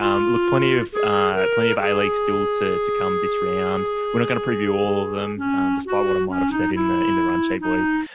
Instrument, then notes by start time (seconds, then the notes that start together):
clarinet
0.00 F4
0.92 G#4
1.33 A#4
1.79 G#4
5.37 C#4
5.85 F#4
6.28 C#4
6.50 D#4
6.73 E4
7.59 D#4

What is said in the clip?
Um, look, plenty of uh, plenty of A League still to to come this round. We're not going to preview all of them, um, despite what I might have said in the in the run sheet, boys.